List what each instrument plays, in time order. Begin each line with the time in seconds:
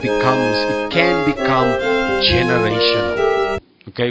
0.00 tuba G#3, saxophone D#4, clarinet C5, violin G#5
0.89 tuba C#4, saxophone C#4, clarinet G#4, violin F5
1.36 tuba C4, saxophone G4, clarinet C#5, violin E5
1.57 tuba A#3, clarinet C5
1.79 tuba A3, saxophone C4, violin F5
2.07 tuba G3
2.25 tuba F3, saxophone F4, violin G#5
2.44 clarinet A4
2.68 tuba A#3, clarinet A#4, violin D5
3.12 tuba A3, saxophone G4, violin E5
3.36 tuba G3